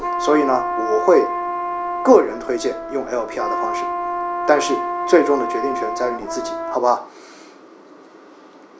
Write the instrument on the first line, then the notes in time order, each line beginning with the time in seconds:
trombone
0.00 F4
2.26 E4
3.37 F4
6.23 E4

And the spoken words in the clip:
所以呢，我会 个人推荐用 LPR 的方式，但是最终的决定权在于你自己，好不好？